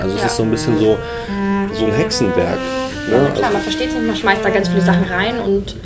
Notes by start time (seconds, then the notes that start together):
0.01 A#3
0.42 D#3
0.85 A#3
1.27 G3
1.68 A3
2.10 B3
2.49 C4
2.93 D4
3.36 D#4
4.21 A3
4.62 F3
5.05 A#3